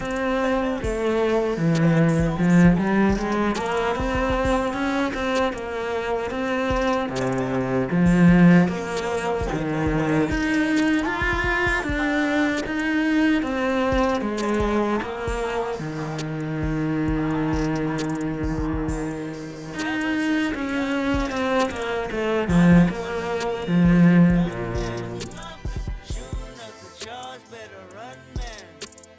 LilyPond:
\new Staff \with { instrumentName = "cello" } { \time 4/4 \tempo 4 = 76 c'4 a4 e4 f8 g8 | gis8 ais8 c'4 cis'8 c'8 ais4 | c'4 c4 f4 ais4 | dis4 dis'4 f'4 d'4 |
dis'4 c'4 gis4 ais4 | dis1~ | dis4 dis'4 cis'4 c'8 ais8 | a8 f8 ais4 f4 ais,4 | }